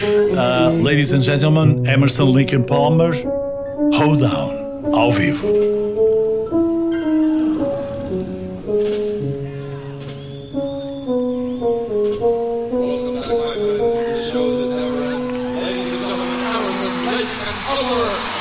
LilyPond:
\new Staff \with { instrumentName = "tuba" } { \time 4/4 \tempo 4 = 111 gis8 fis8 e8 cis8 fis4 b,4 | fis4 b4 cis'4 d'4 | cis'4 d'4 gis4 a4 | e'4 dis'4 cis'4 fis4 |
gis4 cis2~ cis8 cis'8~ | cis'8 b4 ais8 gis8 ais4 b8~ | b8 ais8 gis8 ais4 b4.~ | b1 | }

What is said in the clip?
ah, ladies and gentlemen, Emerson Lincoln Palmer, Hold Down, ao vivo. Lake,